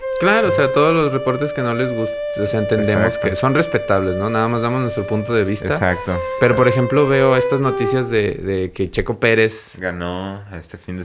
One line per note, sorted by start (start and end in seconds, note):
0.00 1.01 C5
1.01 5.84 D5
5.84 6.09 B4
6.09 7.10 C5
7.10 7.61 B4
7.61 8.12 G4